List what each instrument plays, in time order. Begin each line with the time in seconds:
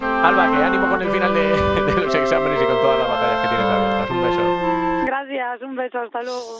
0.00 bassoon A3, clarinet C4, oboe G4, flute C5
0.51 oboe F#4
1.01 bassoon G3, clarinet G4, oboe B4, flute D5
2.02 bassoon C4, oboe C5, flute E5
2.54 bassoon A#3
3.02 bassoon A3, clarinet A4, flute F5
3.56 bassoon G3
4.08 bassoon F3, clarinet F4, flute A5
4.58 clarinet E4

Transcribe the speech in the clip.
Alba, que ánimo con el final de, de los exámenes y con todas las batallas que tienes abiertas. Un beso. Gracias, un beso, hasta luego.